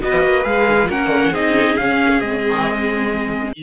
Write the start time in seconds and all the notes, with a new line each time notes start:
0.00 B3 F#4 B4 D#5
0.22 A#3
0.43 G#3 G#4 F5
0.87 A#3 C#4 A#4 F#5
1.31 C4 D#4 G#4 D#5
1.77 C#4 F5
2.20 G#3 C4 D#5